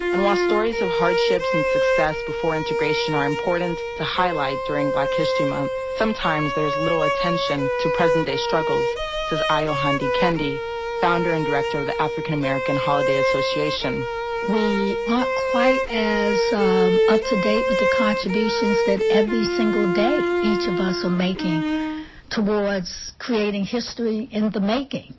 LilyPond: \new Staff \with { instrumentName = "violin" } { \time 4/4 \tempo 4 = 87 f'4 ais'4 c''4 ais'4~ | ais'2 c''2~ | c''4 cis''2 b'4 | ais'4 dis''4 cis''8 b'8 ais'4~ |
ais'2 c''2 | ais'2 c''4 ais'4 | a'4 c''4. ais'4 a'8 | f'2. dis'4 | }